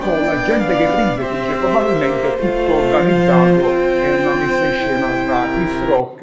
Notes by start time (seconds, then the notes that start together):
0.00 B3 D4 D5 G5
0.59 F5
1.17 C4 G4 C5 E5
1.81 A#3
2.38 A3 F4 F5
2.99 F3
3.60 C4 G5
4.79 C3 E4
5.39 A#4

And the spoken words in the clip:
folla gente che ride, che dice probabilmente è tutto organizzato, è una messa in scena tra Chris Rock